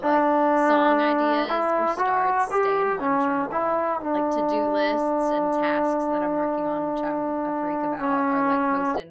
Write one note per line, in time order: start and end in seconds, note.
0.02 1.49 D4
1.49 1.97 E4
1.97 2.47 F#4
2.50 3.00 G4
3.00 3.50 C#4
3.51 4.00 E4
4.00 7.99 D4
7.99 8.99 C#4